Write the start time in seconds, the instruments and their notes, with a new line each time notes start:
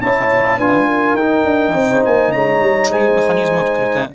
0.00 tuba C#4, trombone E4, horn C#5, trumpet A5
0.57 tuba D4, trombone F4, horn B4, trumpet G#5
0.86 horn A#4
1.14 tuba D#4, trombone D#4, trumpet G5
1.44 tuba D4
1.74 tuba C4, horn C5
2.04 tuba A#3, trumpet G#5
2.31 tuba G#3, horn C#5, trumpet A#5
2.60 tuba G3
2.89 tuba G#3, horn C5, trumpet G#5